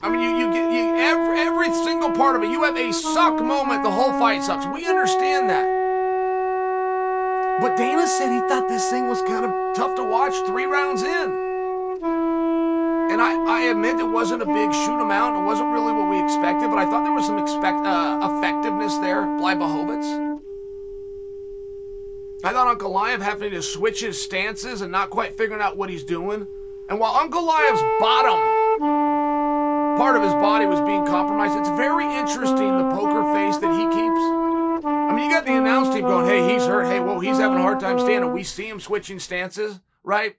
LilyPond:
\new Staff \with { instrumentName = "saxophone" } { \time 4/4 \tempo 4 = 50 e'2~ e'8 dis'8 cis'4 | fis'1~ | fis'2 e'2 | d'1~ |
d'4 g'2.~ | g'2. a'4 | d'2. c'8 d'8 | e'4 d'8 c'8 b4 c'8 b8 | }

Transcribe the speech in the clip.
I mean, you, you get, you, every, every single part of it, you have a suck moment. The whole fight sucks. We understand that. But Dana said he thought this thing was kind of tough to watch three rounds in. And I, I admit it wasn't a big shoot amount. It wasn't really what we expected, but I thought there was some expect, uh, effectiveness there by Blachowicz. I thought Ankalaev having to switch his stances and not quite figuring out what he's doing. And while Ankalaev's bottom part of his body was being compromised, it's very interesting the poker face that he keeps. I mean, you got the announce team going, hey, he's hurt. Hey, whoa, he's having a hard time standing. We see him switching stances, right?